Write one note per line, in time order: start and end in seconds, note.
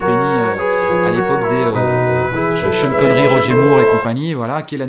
0.00 0.88 F#3
0.00 0.57 F#4
0.00 0.57 A#4
0.00 1.73 C#5
0.57 1.16 G#4
0.57 1.14 B4
0.88 1.17 F3
1.14 1.74 F#3
1.14 1.43 F#4
1.14 1.73 A#4
1.43 1.72 E4
1.73 2.31 B2
1.73 2.32 D#4
1.73 2.33 F#4
1.73 2.90 B4
2.31 2.60 E3
2.31 4.05 E4
2.31 2.62 G#4
2.62 2.90 F#3
2.62 2.89 A4
2.89 3.48 G#3
2.89 3.48 B4
2.89 3.49 E5
3.49 4.05 A3
3.49 4.05 A4
3.49 4.05 C5